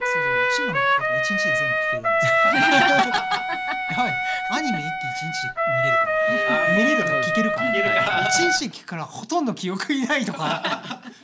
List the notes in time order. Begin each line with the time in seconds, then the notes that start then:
0.00 B4
0.73 C#5
1.00 D#5
2.03 E5
2.53 G5
3.02 F#5
5.56 E5
6.05 D#5
7.57 E5
8.09 F#5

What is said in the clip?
そうそう真の木工家とか一日で全部聞けるんですよ。やばい。アニメ一期一日で見れるから。見れるから聞けるから。聞けるから一日で聞くからほとんど記憶にないとか。